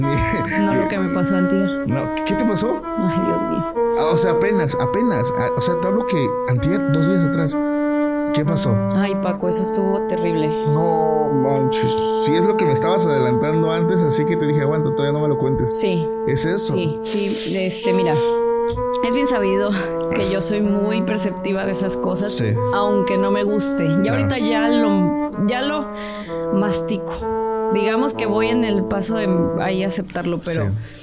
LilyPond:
\new Staff \with { instrumentName = "bassoon" } { \time 4/4 \tempo 4 = 64 e'8 dis'8 cis'4 dis'4 e'4 | ais4 b2 cis'4 | d'4 g4 a2~ | a1~ |
a2. ais4 | b4 e4 fis4 b,4 | b4 cis'4 d'4 gis4 | e4 a4 a,4 e4 | }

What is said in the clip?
ni. No lo que me pasó antier. No, ¿qué te pasó? Ay, Dios mío. Ah, o sea, apenas, apenas. Ah, o sea, te hablo que antier, dos días atrás ¿Qué pasó? Ay, Paco, eso estuvo terrible. No, manches. Si es lo que me estabas adelantando antes, así que te dije, aguanta, todavía no me lo cuentes. Sí. ¿Es eso? Sí, sí. Este, mira. Es bien sabido que yo soy muy perceptiva de esas cosas, sí. aunque no me guste. Y ahorita ya lo, ya lo mastico. Digamos que voy en el paso de ahí aceptarlo, pero